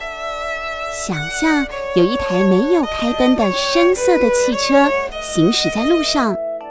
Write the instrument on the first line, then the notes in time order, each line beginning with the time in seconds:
violin
0.00 E5
1.11 F#5
1.70 C#5
2.83 D#5
3.38 C#5
3.96 B4
4.52 C#5
5.11 D#5